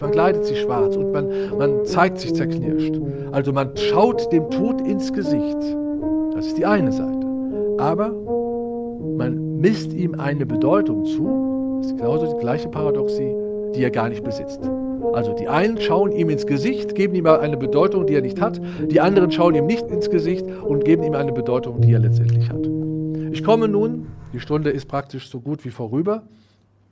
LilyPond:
\new Staff \with { instrumentName = "tuba" } { \time 4/4 \tempo 4 = 80 gis4 g4 gis8 fis8 e8 dis8 | cis4 gis8 ais8 c'4 d'4 | dis'4 c'4 gis4 ais4 | dis2 dis'4 c'4 |
ais4 gis2 cis'8 c'8 | ais4 gis2 ais8 gis8 | g8 f8 dis8 dis'8 ais8 gis8 fis8 gis8 | ais4 ais,4 dis2 | }